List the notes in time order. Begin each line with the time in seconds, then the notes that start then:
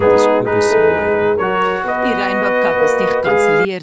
0.00 G#3 B3 D#4 G#4
0.44 D#4 G#4 B4
0.69 A3
0.92 G#3
1.35 F#3 F#4 A#4 C#5
1.84 B3 B4 D#5
2.77 A#3
3.23 G#3 G#4 F5